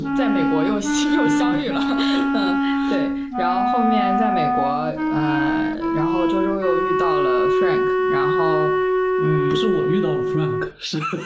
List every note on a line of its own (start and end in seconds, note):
0.00 0.81 C#4
0.81 1.63 D4
1.66 3.29 C#4
3.29 4.93 B3
4.93 5.75 D#4
5.77 6.58 E4
6.58 10.68 F#4